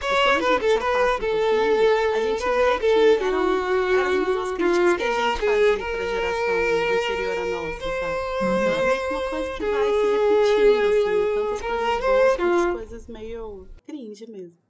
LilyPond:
\new Staff \with { instrumentName = "violin" } { \time 4/4 \tempo 4 = 150 cis''4 b'8 a'8 b'4 a'4~ | a'2 b'4 a'4 | fis'2.~ fis'8 f'8~ | f'8 ais'4 gis'4 ais'4.~ |
ais'2.~ ais'8 c''8~ | c''1 | gis'1~ | gis'4 ais'4 c''4 f'4 | }